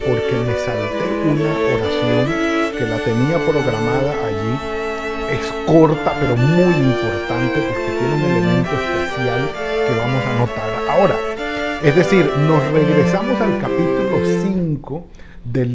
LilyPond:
<<
  \new Staff \with { instrumentName = "violin" } { \time 4/4 \tempo 4 = 132 d''2. cis''4 | d''4 e''4 fis''2~ | fis''4 e''2.~ | e''4 f''4 a''4 g''4~ |
g''4 a''2 g''4~ | g''4 f''2 e''4~ | e''4 f''4 g''8 f''8 e''4 | d''2 c''2 | }
  \new Staff \with { instrumentName = "violin" } { \time 4/4 a'4 b'2 a'4~ | a'8 gis'8 a'2.~ | a'1~ | a'2 d''2 |
c''4. ais'8 c''8 d''8 e''4 | d''2. cis''4~ | cis''4 d''2~ d''8 c''8~ | c''4 b'4 g'4 a'4 | }
  \new Staff \with { instrumentName = "viola" } { \time 4/4 fis'2 e'2 | d'4 e'4 d'2~ | d'4 cis'2.~ | cis'4 d'4 f'2 |
e'4 f'2 g'8 f'8 | g'4 a'4 b'4 a'4~ | a'2 g'4. a'16 ais'16 | a'4 g'8 f'8 e'4 f'4 | }
  \new Staff \with { instrumentName = "cello" } { \time 4/4 d'8 cis'8 b8 a8 gis4 a4 | b4 cis'4 d'4 d4~ | d4 a2.~ | a4 d4 d'8 c'8 ais4~ |
ais4 a4 f4 c'4 | ais4 a4 gis4 a4~ | a4 d'4 b4 c'4 | f4 g4 c4 f4 | }
>>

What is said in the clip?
porque me salté una oración que la tenía programada allí. Es corta, pero muy importante porque tiene un elemento especial que vamos a notar ahora. Es decir, nos regresamos al capítulo 5 del